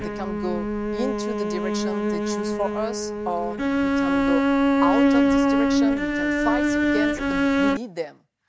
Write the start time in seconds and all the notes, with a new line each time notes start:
0.00 G#3
3.58 C#4
5.97 D4
7.18 C#4